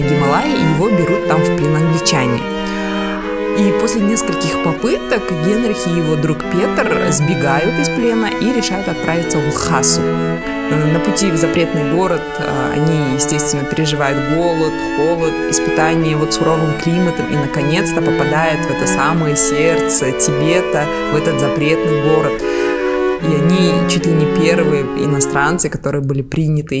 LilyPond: <<
  \new Staff \with { instrumentName = "violin" } { \time 4/4 \tempo 4 = 75 f''4 c''4 cis''4 dis''4 | b'4 cis''4 dis''2 | e''4 g''4 fis''2 | e''2. fis''4~ |
fis''4. e''8 a''4 gis''4 | fis''2 gis''8 fis''8 gis''4 | e''4 d''4 e''8 d''8 cis''4 | b'4 cis''4 a'4 gis'4 | }
  \new Staff \with { instrumentName = "violin" } { \time 4/4 a'8 ais'8 c''8 a'8 ais'2 | gis'4 fis'2. | g'8 a'8 b'2~ b'8 a'8 | gis'4 a'2.~ |
a'2. gis'4 | cis''4 b'4. a'8 b'4 | a'4 b'2 a'4 | gis'8 fis'8 gis'4 fis'4. f'8 | }
  \new Staff \with { instrumentName = "viola" } { \time 4/4 c'4 f'2 dis'4~ | dis'4 cis'4 b2~ | b4 e'2 dis'4 | b4 cis'8 d'8 e'8 cis'8 d'4~ |
d'2 e'2~ | e'4 dis'4 e'4 d'4 | cis'4 fis'4 e'2 | f'8 fis'8 cis'2. | }
  \new Staff \with { instrumentName = "cello" } { \time 4/4 f8 g8 a8 f8 ais8 gis8 g4 | gis4 ais4 b2 | g8 fis8 e4 b4 b,4 | e4 a8 b8 cis'8 a8 d'4 |
d4 d'4 cis'4 b4 | a4 b4 e4. fis16 gis16 | a2 gis4 a4 | d'4 f4 fis4 cis4 | }
>>